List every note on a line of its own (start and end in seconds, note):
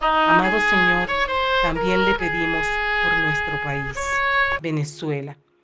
0.01 0.42 D#4
0.42 1.07 G#4
1.07 1.27 C#5
1.27 1.71 C5
1.75 2.18 A#4
2.18 3.94 G#4
3.95 4.59 C#5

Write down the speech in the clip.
Amado Señor, también le pedimos por nuestro país, Venezuela,